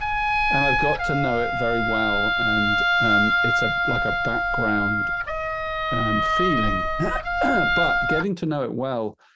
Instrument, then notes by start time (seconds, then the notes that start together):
oboe
0.00 G#5
0.99 F5
5.26 D#5
7.24 F5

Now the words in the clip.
and I've got to know it very well, and um, it's a like a background um, feeling. but getting to know it well